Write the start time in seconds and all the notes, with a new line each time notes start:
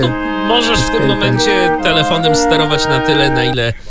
0.00 G#3 D#4 C5 G#5
1.33 A#3 G4 G5
1.77 G#3 C5 F5
2.22 A#3 D4 A#4
2.67 D#3 D#4 G5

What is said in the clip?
się. możesz w tym momencie telefonem sterować na tyle, na ile